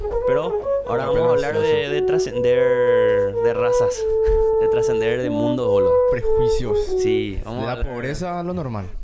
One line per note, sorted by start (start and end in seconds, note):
0.00 0.10 G#4
0.11 0.21 A#4
0.21 0.42 B4
0.42 0.49 A#4
0.49 0.60 G#4
0.62 0.83 C#5
0.84 0.91 B4
0.91 1.01 A#4
1.05 1.44 B4
1.44 1.86 A#4
1.87 2.28 F#4
2.31 3.33 B4
3.33 3.53 A#4
3.53 3.95 B4
3.95 5.20 A4
5.21 5.60 D4
5.60 6.20 B4
6.20 6.62 A4
6.65 6.86 G#4
6.87 7.29 F#4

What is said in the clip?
pero ahora Está vamos a hablar de, de trascender de razas de trascender de mundos boludo Prejuicios. sí vamos de a la hablar- pobreza a lo normal.